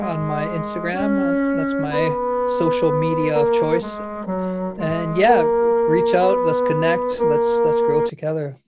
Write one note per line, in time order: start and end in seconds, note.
0.00 0.92 G#3
0.92 1.87 C#4
1.90 3.32 B3
3.32 3.80 A#3
3.81 4.26 G#3
4.26 4.73 F#3
4.78 5.25 G#3
5.25 6.19 A#3
6.19 7.14 B3
7.18 8.10 A#3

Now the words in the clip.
on my Instagram. Uh, that's my social media of choice. And yeah, reach out. Let's connect. Let's let's grow together.